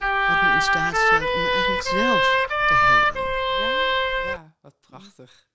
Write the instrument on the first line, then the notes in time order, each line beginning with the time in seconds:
oboe
0.00 G4
0.92 A4
1.20 B4
1.85 C5
2.49 D5
3.14 C5